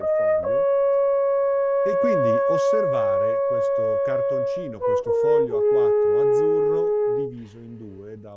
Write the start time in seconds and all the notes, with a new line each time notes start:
0.00 D#5
0.43 C#5
4.80 B4
5.05 A#4
5.49 G#4